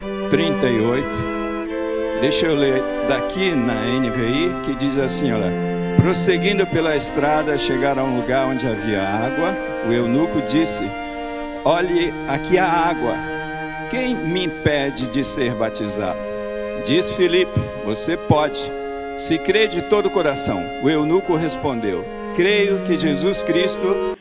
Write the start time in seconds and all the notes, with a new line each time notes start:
0.00 G3 G4 B4 D5
0.82 G#3 E4 E5
1.64 A3 A4 C5
2.48 B3 D4 G4 D5
3.31 C4 E5
4.18 C3
4.98 F3 A4 F5
6.66 A#3 D4 A#4
7.05 C4 D#4
7.48 D4 F4
7.91 A#3 D4
8.30 D#4 G5
8.78 D4
9.16 C4 C5
9.56 A#3
9.99 G#3 F5
10.82 A#3 D4 A#4
11.66 D#3 D#4 G5
14.99 G#3 C5 D#5
15.85 G#4
18.31 C#4 C#5 F5
21.24 C4
21.66 A#3 A#4
22.04 G#3
22.49 F#3 D#5
23.32 G#3 G#4 C5
23.73 F#4 A#4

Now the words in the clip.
38. Deixa eu ler daqui na NVI, que diz assim: olha. Prosseguindo pela estrada, chegaram a um lugar onde havia água. O eunuco disse: Olhe, aqui há água. Quem me impede de ser batizado? Diz Filipe: Você pode, se crê de todo o coração. O eunuco respondeu: creio que Jesus Cristo